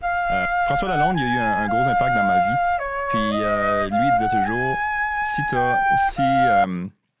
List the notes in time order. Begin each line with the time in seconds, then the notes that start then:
0.02 F5
0.85 F#5
1.13 G#5
1.67 F5
2.79 C#5
3.31 D#5
3.90 F5
4.18 F#5
4.44 G#5
5.55 G5
6.16 F5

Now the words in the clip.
euh, François Lalonde, il a eu un, un gros impact dans ma vie. Puis, euh, lui, il disait toujours si tu as si, euh,